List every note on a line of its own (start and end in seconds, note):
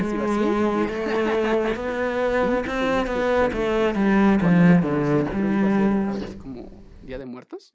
0.00 0.88 G#3
0.88 1.75 A3
1.75 2.64 B3
2.66 3.06 C4
3.06 3.50 B3
3.53 3.95 A3
3.95 4.39 G3
4.41 4.82 F3
4.82 5.26 D3
5.33 6.21 G3